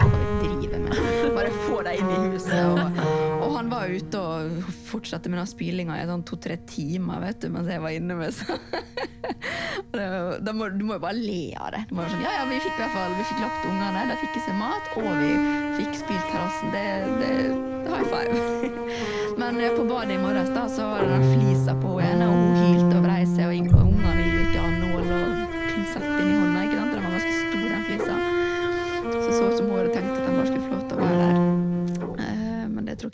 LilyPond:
\new Staff \with { instrumentName = "double bass" } { \time 4/4 \tempo 4 = 60 gis4 ais8 gis8 fis8 f8 dis4 | ais1~ | ais1 | dis'2. d'4 |
dis'4 c'4 ais4 gis8 ais8 | c'4 c4 f2 | e'4 f'8 e'8 d'4 e'4 | f'4 ais4 c'4 f4 | }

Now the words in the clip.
på hva vi driver med. Bare få dem inn i huset. Og, og han var ute og fortsatte med den spylinga i sånn to-tre timer vet du, mens jeg var inne med så. Da må, du må jo bare le av det. Du må jo sånn, ja, ja, Vi fikk i hvert fall, vi fikk lagt ungene, de fikk i seg mat, og vi fikk spilt terrassen. Det, det, high five. Men eh, på badet i morges da, så var det den flisa på henne, og hun hylte og vrei seg, og unger ville jo ikke ha nål og pinsett inn i hånda. ikke sant? Den var ganske stor, den flisa. Så så ut som hun hadde tenkt at den bare skulle få lov til å være der. Eh, Men det tror